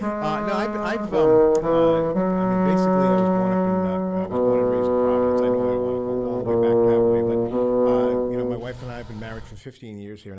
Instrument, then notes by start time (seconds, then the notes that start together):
bassoon
0.00 G#3
1.11 D#3
1.61 E3
2.13 F#3
4.29 B2
6.43 A#2
7.49 B2